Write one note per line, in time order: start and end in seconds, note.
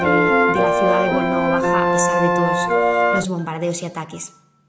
0.00 0.28 D4
0.00 1.07 F4
0.00 0.55 A4
0.00 0.54 F5
0.28 0.55 C4
0.54 1.09 A#3
0.54 1.06 D5
0.54 1.61 G5
1.06 1.62 C4
1.06 1.60 E4
1.06 2.67 C5
1.60 2.67 F3
1.60 3.21 F4
1.60 2.69 A5
2.67 3.21 A#3
2.67 3.24 D5
2.67 3.22 F5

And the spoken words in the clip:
de, la ciudad de Volno Baja a pesar de todos los bombardeos y ataques.